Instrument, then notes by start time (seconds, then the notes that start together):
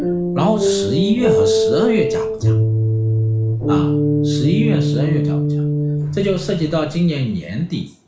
tuba
0.00 F3
0.57 G3
1.20 A3
2.41 A2
3.62 D3